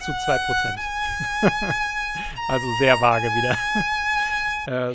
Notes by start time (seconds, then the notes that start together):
0.00 F#5
0.77 G#5
2.36 A#5
3.11 G#5